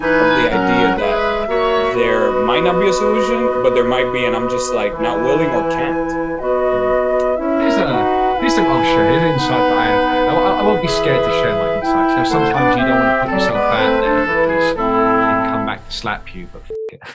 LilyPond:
<<
  \new Staff \with { instrumentName = "flute" } { \time 4/4 \tempo 4 = 122 gis''4 fis''4 e''2 | dis''1~ | dis''2 gis''2~ | gis''4 dis''2 e''4 |
fis''4 gis''2 fis''4~ | fis''2 e''2 | g''4 fis''4 e''4 d''4 | c''4 b'4 a'2 | }
  \new Staff \with { instrumentName = "oboe" } { \time 4/4 b'4 ais'4 b'4 cis''4 | b'1~ | b'1~ | b'2.~ b'8 ais'8 |
b'1~ | b'1~ | b'4 c''8 d''8 g'4 a'8 b'8~ | b'8 a'4 gis'8 e'2 | }
  \new Staff \with { instrumentName = "clarinet" } { \time 4/4 dis'4 cis'4 gis'4 fis'4~ | fis'1~ | fis'2 e'2~ | e'4 fis'2 e'4 |
fis'4 e'2 dis'4~ | dis'2 gis'2 | e'4. d'8 c'4. b8 | c'8 d'8 e'4 c'2 | }
  \new Staff \with { instrumentName = "bassoon" } { \time 4/4 e4 fis4 gis4 ais4 | b1~ | b2 e2~ | e4 b2 cis'4 |
dis'4 e'4 e4 b4~ | b2 e2 | e'4 a8 b8 c'4 fis8 gis8 | a4 e4 a,2 | }
>>